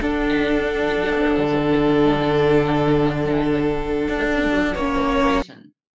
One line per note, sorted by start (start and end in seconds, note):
0.00 4.78 D4
0.00 1.37 D4
0.00 4.74 A4
0.00 5.42 F#5
1.37 4.08 D3
4.08 4.75 D4
4.74 5.42 A#3
4.74 5.42 C#4
4.74 5.42 C#5